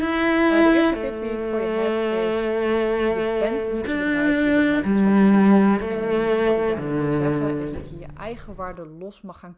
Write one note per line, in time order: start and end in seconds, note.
0.00 0.93 E4
0.93 3.84 A3
3.86 4.83 D4
4.84 5.80 G3
5.80 6.77 A3
6.77 7.74 D3